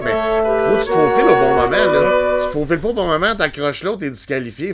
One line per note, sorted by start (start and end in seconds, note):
0.00 0.86 A3
0.00 0.44 A4
0.00 0.42 C#5
0.00 0.84 E5
0.43 0.86 G4
0.43 0.85 B4
0.85 1.69 A#3
0.85 2.52 F#4
0.85 1.69 C#5
0.85 1.69 F#5
1.69 2.54 B3
1.69 2.55 B4
1.69 2.53 D5